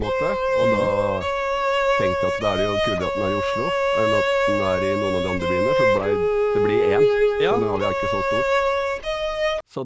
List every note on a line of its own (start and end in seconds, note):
0.02 1.21 C5
1.21 2.41 C#5
2.41 3.00 D#5
3.00 5.39 C#5
5.39 5.99 C5
6.02 7.79 G#4
7.79 8.99 C#5
9.03 9.61 D#5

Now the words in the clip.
måte. Og da tenkte jeg at da er det jo kulere at den er i Oslo enn at den er i noen av de andre byene, for det, ble, det blir én. Ja. Skandinavia er ikke så stort. Så